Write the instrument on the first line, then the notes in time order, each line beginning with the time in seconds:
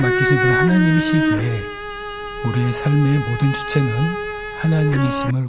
cello
0.00 F#4
0.68 D#4
1.40 G#4
4.95 C#4